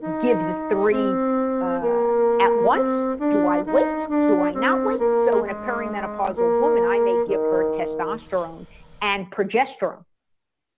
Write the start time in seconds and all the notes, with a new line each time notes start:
0.00 D#4
0.90 C4
1.81 A#3
2.71 C4
3.19 D4
3.65 D#4
4.09 D4
4.53 C4
4.98 A#3
5.44 G#3
6.35 A#3
7.26 D#3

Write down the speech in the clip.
give the three uh, at once. Do I wait? Do I not wait? So in a perimenopausal woman, I may give her testosterone and progesterone.